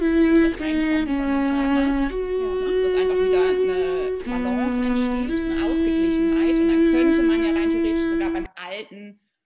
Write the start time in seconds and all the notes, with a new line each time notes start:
0.00 E4
0.59 D#4
1.06 C#4
2.10 F#4
4.26 B3
5.28 E4